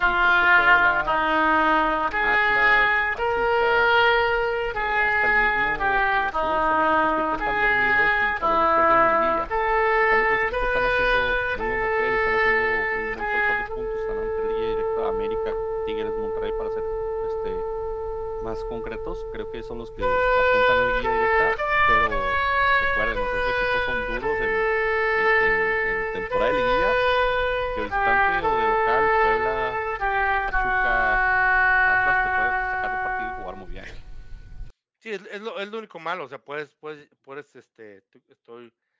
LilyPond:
\new Staff \with { instrumentName = "oboe" } { \time 4/4 \tempo 4 = 57 f'4 dis'4 gis'4 ais'4~ | ais'8 gis'4 g'8 dis'4 gis'4 | e'4 a'4 b'4 a'4~ | a'8 gis'8 a'2.~ |
a'2. b'4 | a'8 d''8 cis''4 b'4 a'4~ | a'4 b'4. g'8 a'4~ | a'8 g'8 fis'2. | }